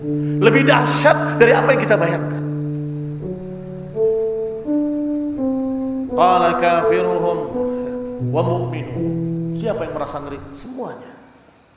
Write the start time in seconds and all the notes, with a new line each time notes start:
0.00 D3
3.22 F#3
3.94 A3
4.65 D4
5.37 C4
6.09 B3
6.79 A3
7.52 B3
8.19 B2
8.94 E3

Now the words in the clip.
Lebih dahsyat dari apa yang kita bayangkan. Qala kafiruhum wa mu'minuhum. Siapa yang merasa ngeri? Semuanya.